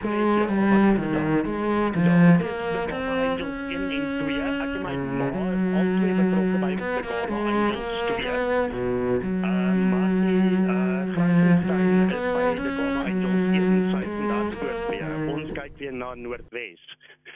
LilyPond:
\new Staff \with { instrumentName = "cello" } { \time 4/4 \tempo 4 = 124 gis4 g4 dis4 gis4 | f4 ais4 c'4 cis'4~ | cis'2 cis4 fis4~ | fis2 b8 ais8 gis4 |
ais4 b4 b,4 fis4~ | fis2. f4 | fis4 b4 cis'4 fis4~ | fis4 gis4 ais4 dis4 | }